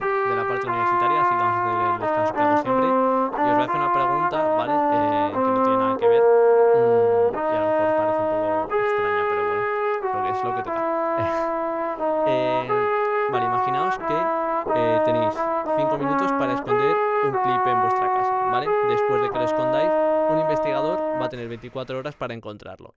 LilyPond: \new Staff \with { instrumentName = "trombone" } { \time 4/4 \tempo 4 = 90 g'4 f'2 dis'8 d'8 | c'4 d'8 f'4 dis'8 d'4 | c'4 ais2 dis'4~ | dis'4 gis'2 fis'4 |
e'2 dis'4 gis'4 | fis'4 e'4 dis'4 e'8 dis'8 | cis'4 gis'4 fis'2 | gis'4 dis'2. | }